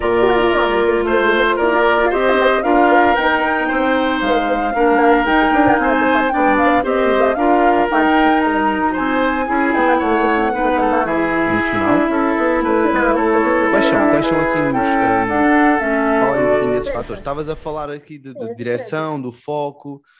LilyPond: <<
  \new Staff \with { instrumentName = "flute" } { \time 4/4 \tempo 4 = 114 d''2 c''4 d''4 | dis''4 f''4 g''2 | f''2 g''4 gis''4 | g''8 f''8 dis''4 f''4 g''4 |
ais''4 gis''4. g''8 fis''4~ | fis''4 e''2. | b'4 cis''4 e''4 b'4 | g''4 fis''4 e''4 d''4 | }
  \new Staff \with { instrumentName = "oboe" } { \time 4/4 ais'2 c''4 ais'4 | c''4 ais'2 c''4~ | c''4 ais'2 c''4 | d''4 c''4 ais'2~ |
ais'4 c''4 gis'4 cis''4 | b'8 a'8 gis'2 a'4 | b'4 a'2 gis'4 | a'1 | }
  \new Staff \with { instrumentName = "clarinet" } { \time 4/4 f'1 | g'4 f'4 dis'2~ | dis'4 d'4 dis'2 | d'4 g'4 f'4 dis'4~ |
dis'2 e'2 | dis'4 e'2.~ | e'1~ | e'4 d'4 cis'4 fis'4 | }
  \new Staff \with { instrumentName = "bassoon" } { \time 4/4 ais,4 ais4 a4 ais4 | c'4 d'4 dis'4 c'4 | gis4 ais4 dis'8 d'8 c'4 | b4 c'4 d'4 dis'4~ |
dis'4 c'4 cis'8 b8 a4 | b4 e4 e'8 d'8 cis'8 b8 | a8 gis8 a8 b8 cis'8 d'8 e'4 | cis'4 d'4 a4 d4 | }
>>